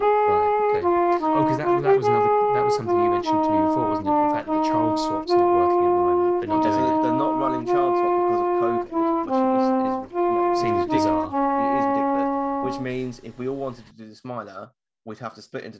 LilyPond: \new Staff \with { instrumentName = "saxophone" } { \time 4/4 \tempo 4 = 149 gis'2 f'4 dis'4 | f'8 g'8 gis'2 f'4 | dis'2 d'4 dis'4~ | dis'4 f'2. |
dis'2. f'4~ | f'2 e'4 c'4~ | c'4 f'2 dis'4 | cis'1 | }